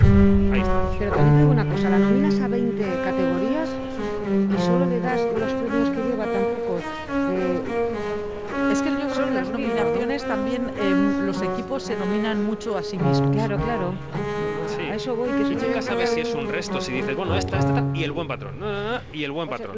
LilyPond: \new Staff \with { instrumentName = "double bass" } { \time 4/4 \tempo 4 = 106 g4 fis4 d4 g4~ | g4 c'2 gis8 g8 | f4 ais8 c'8 cis'8 c'8 ais4 | dis'8 cis'8 c'8 ais8 gis4 cis'4 |
c'4 ais4 c'4 cis'4 | fis4 gis2 cis4 | dis4 gis2 cis'8 c'8 | ais4 gis8 fis8 gis8 fis,8 cis4 | }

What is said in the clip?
ahí estamos. Pero también te digo una cosa, la nominas a 20 categorías y solo le das los premios que lleva tan pocos. Eh, Es que yo creo Son que las nominaciones también eh, los equipos se nominan mucho a sí mismos. Claro, claro. Sí. A eso voy, que y son nunca sabes si es un resto, si dices, bueno, esta, esta, esta, y el buen patrón. No, no, no, y el buen O sea, patrón.